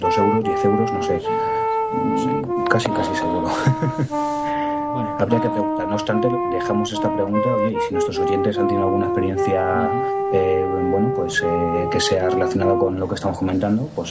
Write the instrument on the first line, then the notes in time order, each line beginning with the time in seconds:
saxophone
0.01 A4
0.40 G4
1.22 A4
2.43 F4
2.83 D#4
4.06 D4
5.26 D#4
6.07 F4
6.90 D#4
7.31 C5
7.72 A#4
7.89 G#4
8.11 G4
8.51 F4
9.32 G4
11.36 G#4
12.17 F#4
12.56 F4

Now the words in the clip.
2 euros, 10 euros, no sé. No sé. Casi, casi seguro. Habría que preguntar. No obstante, dejamos esta pregunta, oye, y si nuestros oyentes han tenido alguna experiencia, eh, bueno, pues eh, que sea relacionada con lo que estamos comentando, pues